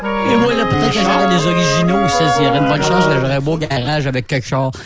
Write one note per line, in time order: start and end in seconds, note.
0.00 0.46 G3
0.00 0.47 A#4
0.00 0.48 C#5
0.00 0.48 A#5
0.47 0.92 C4
0.47 2.32 G#4
0.47 0.94 D#5
0.47 0.70 G#5
0.70 0.92 F#5
0.92 1.38 C#4
0.92 1.40 C#5
0.92 1.40 F5
1.40 1.86 G#3
1.40 1.85 C5
1.40 1.87 D#5
1.86 2.09 C#4
1.86 2.53 C#5
1.86 2.78 F5
2.10 2.33 B3
2.33 2.56 A#3
2.33 2.78 C#4
2.53 2.76 G#3
2.53 2.76 B4
2.76 3.21 F#3
2.76 3.26 F#4
2.76 3.23 A#4
2.76 3.26 D#5